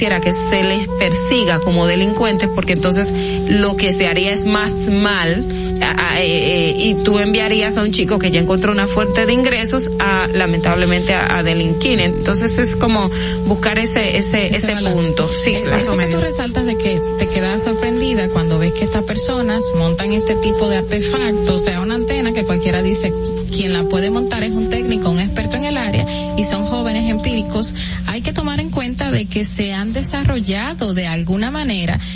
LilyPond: \new Staff \with { instrumentName = "horn" } { \time 4/4 \tempo 4 = 69 a'4 b'4 a'4 g'4~ | g'2 fis'4 g'4~ | g'4 fis'4 b'4 a'4~ | a'1~ |
a'4 b'2 a'4~ | a'2 b'4 a'4 | gis'4 a'2 g'4 | fis'4 d'2. | }